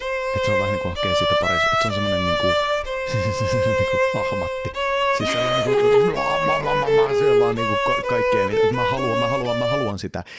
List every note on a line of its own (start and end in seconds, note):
0.00 0.94 C5
0.95 1.43 D5
1.43 1.89 E5
1.89 2.84 D5
2.84 4.73 C5
4.74 5.20 C#5
5.20 5.66 D#5
5.66 6.13 G#4
6.15 6.62 C#5
6.64 6.85 B4
6.85 7.08 A4
7.08 7.55 G#4
7.56 8.03 C#5
8.03 8.50 B4
8.51 8.73 A4
8.73 8.97 B4
8.97 9.44 C#5
9.45 9.92 D5